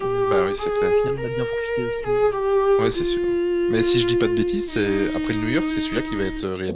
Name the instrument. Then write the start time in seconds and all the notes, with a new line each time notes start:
viola
0.00 G4
0.58 G#4
1.17 A#4
2.04 G#4
2.32 G4
2.94 F4
4.68 D#4